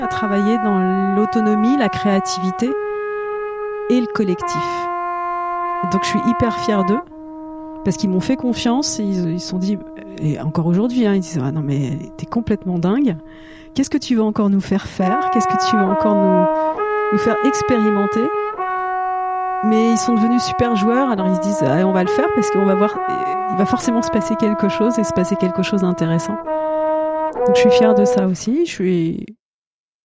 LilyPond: \new Staff \with { instrumentName = "trombone" } { \time 4/4 \tempo 4 = 68 fis'2. gis'4~ | gis'4 f'2. | dis'1~ | dis'1~ |
dis'4 fis'4 dis'4 gis'4~ | gis'4 fis'2. | dis'4 gis'4 fis'4 e'4~ | e'2 dis'4 b4 | }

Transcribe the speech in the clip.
à travailler dans l'autonomie, la créativité et le collectif. Donc je suis hyper fière d'eux parce qu'ils m'ont fait confiance. Ils se sont dit et encore aujourd'hui, hein, ils disent ah non mais t'es complètement dingue. Qu'est-ce que tu vas encore nous faire faire? Qu'est-ce que tu vas encore nous nous faire expérimenter? Mais ils sont devenus super joueurs, alors ils se disent on va le faire parce qu'on va voir, il va forcément se passer quelque chose et se passer quelque chose d'intéressant. Donc je suis fière de ça aussi. Je suis